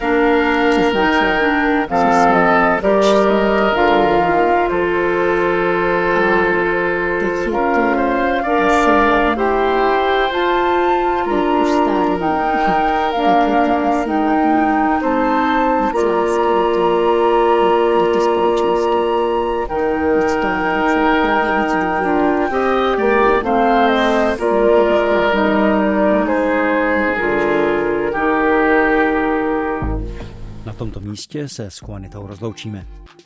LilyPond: <<
  \new Staff \with { instrumentName = "flute" } { \time 4/4 \tempo 4 = 64 f''4 g''4 f''8 dis''8 d''8 dis''8 | f''4 c''2. | f''2 g''4 a''4 | ais''4 g''4 f''4 g''4 |
a''4 ais''2.~ | ais''4 g''2.~ | g''4 f''8 dis''8 d''4 dis''8 d''8 | c''4 ais'2. | }
  \new Staff \with { instrumentName = "oboe" } { \time 4/4 ais'2 a'4 ais'4~ | ais'4 a'2. | ais'8 c''8 d''4 c''2 | ais'1 |
c''4 d''2.~ | d''4 ais'2. | dis''8 d''8 c''4 ais'2 | gis'2 g'2 | }
  \new Staff \with { instrumentName = "clarinet" } { \time 4/4 d'4 dis'8 d'8 c'4 g'4 | f'1~ | f'4 ais'4 g'4 f'4~ | f'4 dis'4 ais4 dis'4~ |
dis'4 f'2.~ | f'4 dis'2~ dis'8 f'8 | g'4 c'4 f'4 dis'4~ | dis'4 f'4 dis'2 | }
  \new Staff \with { instrumentName = "bassoon" } { \time 4/4 ais4 dis4 f4 g4 | d8 dis8 f2. | cis'4 d'4 e'4 f'4 | d'4 dis'4 d'4 dis'4 |
c'4 ais2.~ | ais4 dis4 dis'4. d'8 | c'8 ais8 a4 ais8 gis8 g4 | gis4 d4 dis2 | }
>>